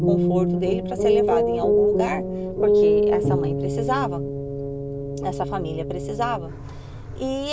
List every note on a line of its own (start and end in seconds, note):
0.00 0.65 F3
0.65 0.97 F#3
0.97 1.28 G#3
1.28 1.61 A#3
1.61 1.92 G#3
1.92 2.56 F#3
2.58 3.23 G#3
3.23 6.46 C#3